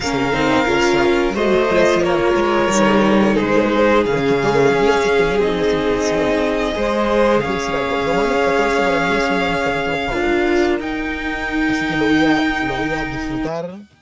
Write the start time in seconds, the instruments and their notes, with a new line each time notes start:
0.00 cello A#3, viola C#4, violin A#4 F5
0.32 cello C4, viola D#4
0.65 cello C#4, viola F4
1.33 cello A3, viola F#4, violin C5 D#5
1.70 viola F4
2.00 cello A#3, violin A#4 C#5
2.35 cello G#3
2.68 cello G3, viola D#4
3.34 cello G#3, violin G#4 C5
4.05 cello C#3, viola C#4, violin F5
4.72 cello C#4
5.38 cello C4, viola D#4, violin D#5
6.72 cello G#3, viola G#4, violin C5
7.39 cello C#4, violin C#5 F5
10.11 cello D4, viola F4, violin A#4
10.79 cello D#4, viola D#4, violin G5